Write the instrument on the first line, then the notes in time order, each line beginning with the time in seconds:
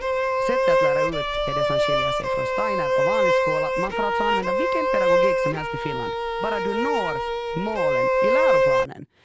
violin
0.00 C5
1.12 D5
2.22 C5
3.90 A#4
4.42 C5
5.56 A#4
7.75 C5